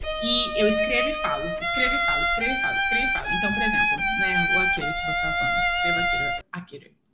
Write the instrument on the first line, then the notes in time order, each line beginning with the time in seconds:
violin
0.03 D#5
1.60 F5
2.40 G5
3.24 G#5
3.97 G5
4.80 F5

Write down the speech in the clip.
e eu escrevo e falo, escrevo e falo, escrevo e falo, escrevo e falo. Então, por exemplo, né, o aqueiro que você estava falando, escrevo aqueiro, aqueiro,